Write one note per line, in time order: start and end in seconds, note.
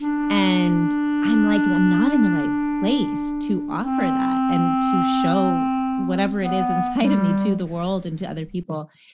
0.00 3.81 D4
3.81 6.36 C4
6.39 6.97 B3
6.97 7.61 G3